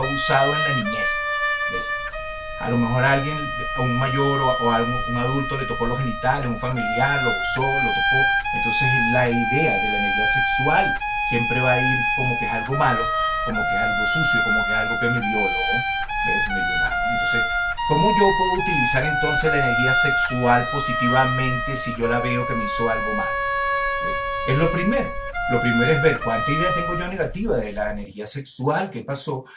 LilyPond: \new Staff \with { instrumentName = "oboe" } { \time 4/4 \tempo 4 = 71 dis''4 d''4. dis''4.~ | dis''1 | f''4 g''4 gis''4 g''4~ | g''4 gis''2 dis''4 |
f''2 g''4 gis''8 fis''8 | f''4 ais''4 gis''8 fis''8 f''4 | dis''2 cis''2~ | cis''2 f''4 dis''4 | }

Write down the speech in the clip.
abusado en la niñez, ¿ves? A lo mejor alguien, a un mayor o, o a un, un adulto le tocó los genitales, un familiar lo abusó, lo tocó. Entonces la idea de la energía sexual siempre va a ir como que es algo malo, como que es algo sucio, como que es algo que me violó, ¿ves? Me violaron. Entonces, ¿cómo yo puedo utilizar entonces la energía sexual positivamente si yo la veo que me hizo algo mal? ¿Ves? Es lo primero. Lo primero es ver cuánta idea tengo yo negativa de la energía sexual, qué pasó